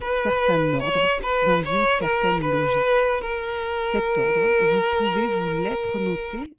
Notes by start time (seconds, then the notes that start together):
0.00 B4
0.79 C#5
1.22 B4
1.65 C#5
2.00 A#4
2.41 B4
3.21 A#4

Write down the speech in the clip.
certain ordre, dans une certaine logique. Cet ordre, vous pouvez vous l'être noté